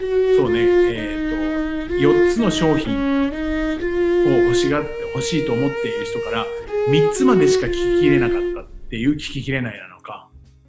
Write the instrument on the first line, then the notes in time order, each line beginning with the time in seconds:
viola
0.00 F#4
0.45 F4
0.96 D#4
1.89 F4
2.37 D#4
2.86 C#4
3.31 D#4
3.80 F4
4.74 A#4
6.68 G#4
7.15 F#4
7.64 F4